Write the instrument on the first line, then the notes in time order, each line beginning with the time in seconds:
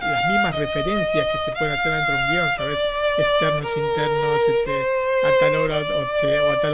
violin
0.00 F5
0.51 D#5
1.55 F5
2.58 D5
3.62 A#4
4.65 C5
5.71 D5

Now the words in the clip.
las mismas referencias que se pueden hacer dentro de un guion, ¿sabes? Externos, internos, este, a tal hora o, te- o a tal